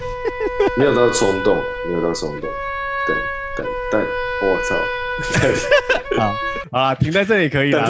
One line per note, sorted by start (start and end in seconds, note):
0.00 2.42 B4
2.42 3.63 C#5
3.63 6.04 B4
6.04 6.64 C#5